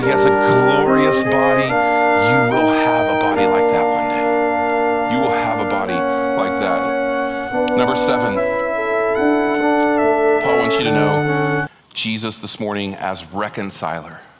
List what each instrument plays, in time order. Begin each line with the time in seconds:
0.00 tuba G3, trombone D4, horn G4, trumpet A#4
0.85 trombone C4, tuba C4, trumpet D#5
1.24 trombone G#4, horn C5
1.67 tuba A#3, trombone D4, horn A#4, trumpet F5
2.48 trombone D#4, tuba D#4, trumpet G5
3.34 tuba A#3, trombone D4, trumpet F5
5.82 trombone C#4, horn C#5, trumpet F#5
7.51 tuba B3, trombone D4, horn B4
8.32 tuba C#4, trombone E4, trumpet E5
8.75 horn A4
9.15 tuba D4, trumpet F#5
9.61 trombone D4
9.97 tuba A3, trumpet E5
10.43 trombone C#4
10.82 tuba D3, trombone D4, trumpet F#5
11.25 trombone C#4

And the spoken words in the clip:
He has a glorious body. You will have a body like that one day. You will have a body like that. Number seven, Paul wants you to know Jesus this morning as reconciler.